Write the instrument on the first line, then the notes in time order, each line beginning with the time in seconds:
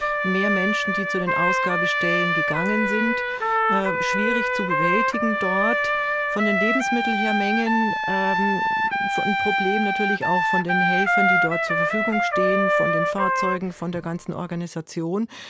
trumpet
0.00 D5
1.26 C5
1.69 D5
2.54 B4
3.40 A4
3.84 B4
4.69 C5
5.13 D5
6.38 E5
6.80 G5
7.65 A5
8.91 G5
10.21 A5
10.68 G5
11.06 F5
11.50 E5
11.68 D5
11.90 E5
12.12 F5
12.31 D5
13.18 C5